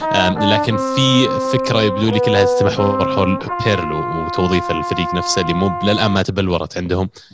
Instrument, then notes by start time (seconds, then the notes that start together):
trombone
0.00 D#4
0.36 D4
0.68 C4
2.09 B3
2.74 C4
3.47 F4